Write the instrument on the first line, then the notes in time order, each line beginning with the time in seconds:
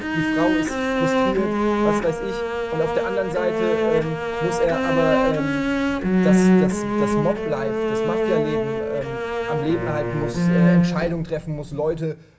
cello
0.00 D#4
0.68 C4
1.36 G#3
2.03 A#3
3.35 A3
4.02 A#3
4.70 C4
5.34 C#4
6.03 F#3
6.71 G#3
7.36 A3
9.02 A#3
9.68 A#2
10.34 F3